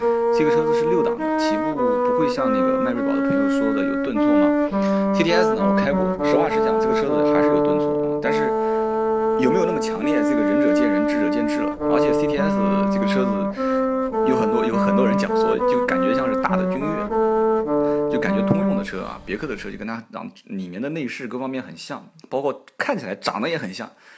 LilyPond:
\new Staff \with { instrumentName = "bassoon" } { \time 4/4 \tempo 4 = 102 ais2 dis'4 b4 | c'4 cis'2 d'4 | g4 a8 g8 fis8 d8 a4 | d2 a2~ |
a4 d'2. | d4 g2 c'4 | a4 g4 a8 b8 c'4 | fis8 gis8 a4 d4 g4 | }